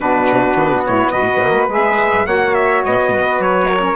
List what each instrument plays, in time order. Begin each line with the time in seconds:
0.00 bassoon B2, saxophone D4, flute F#4, trumpet B4
0.56 bassoon B3
0.85 saxophone E4, trumpet C#5
1.10 saxophone F#4, flute B4, trumpet D#5
1.43 bassoon A#3
1.68 bassoon G#3, saxophone G#4, trumpet E5
2.26 bassoon A#3, saxophone F#4, flute C#5, trumpet F#5
2.54 trumpet E5
2.84 bassoon B3, trumpet D#5
3.12 flute B4
3.39 bassoon F#3, trumpet C#5
3.69 flute A#4
3.78 saxophone C#4